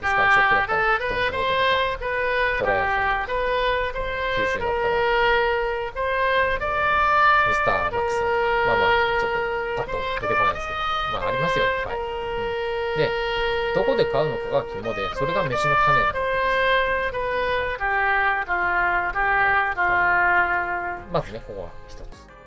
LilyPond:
\new Staff \with { instrumentName = "oboe" } { \time 4/4 \tempo 4 = 91 g'4 a'8 b'8 c''4 b'4 | g'4 b'4 c''4 ais'4~ | ais'4 c''4 d''2 | ais'2. c''8 d''8 |
dis''4 c''4 ais'2~ | ais'2~ ais'8 dis''8 c''8 d''8~ | d''8 c''4. b'4 g'4 | f'4 g'4 f'2 | }